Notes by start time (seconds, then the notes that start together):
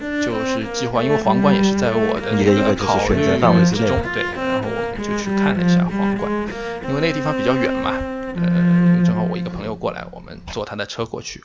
0.00 D4
0.31 C4
0.62 A#3
0.96 A3
1.23 G3
1.84 A3
2.19 A#3
2.45 C4
2.78 A#3
3.09 A3
3.42 F3
3.73 A#3
4.04 F4
4.35 C4
4.63 A#3
4.98 G#3
5.24 G3
5.55 F3
5.90 G3
6.17 G#3
6.51 A#3
6.83 C4
8.34 F3